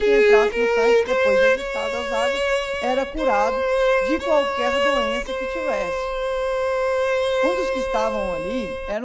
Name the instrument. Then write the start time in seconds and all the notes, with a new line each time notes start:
violin
0.00 G#4
0.52 A#4
1.06 C5
1.57 C#5
3.17 C5
4.19 C#5
5.26 C5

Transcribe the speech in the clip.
que entrasse no tanque, depois de agitadas as águas, era curado de qualquer doença que tivesse. Um dos que estavam ali era